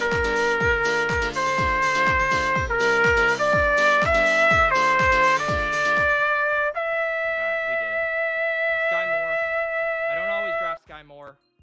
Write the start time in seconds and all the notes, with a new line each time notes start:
0.00 A#4
1.35 C5
2.69 A#4
3.38 D5
4.04 E5
4.70 C5
5.38 D5
6.74 E5